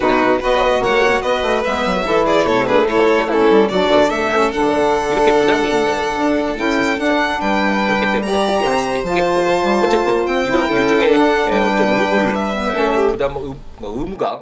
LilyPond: <<
  \new Staff \with { instrumentName = "violin" } { \time 4/4 \tempo 4 = 146 b'4 dis''4 fis''4 dis''4 | e''4. d''8 cis''8 b'8 cis''4 | a'4 d''4 e''4 fis''4~ | fis''1 |
g''4 fis''4 g''2 | ais''2 a''2~ | a''4 g''2 fis''4 | g''2 e''2 | }
  \new Staff \with { instrumentName = "violin" } { \time 4/4 fis'4 b'4 cis''4 b'4~ | b'4 a'8 gis'8 a'8 gis'8 a'4 | e'4 fis'4 a'2~ | a'1~ |
a'2 b'2 | d''4 c''2.~ | c''4.~ c''16 ais'16 a'2 | b'2. a'8 g'8 | }
  \new Staff \with { instrumentName = "saxophone" } { \time 4/4 dis'4 fis'2. | b4 e'4. d'8 e'4 | cis'4 d'4. cis'8 d'4~ | d'1 |
e'4 d'2. | g'2 f'2~ | f'4. e'4. d'4~ | d'2~ d'8 b8 cis'4 | }
  \new Staff \with { instrumentName = "bassoon" } { \time 4/4 b,4 b4 ais4 b8 a8 | gis8 fis8 e4 a2~ | a8 g8 fis8 d8 a4 d4~ | d2. d'4 |
cis'4 d'4 g2~ | g4 c4 f4. g8 | a8 ais8 c'4 cis'4 d'4 | g2. a4 | }
>>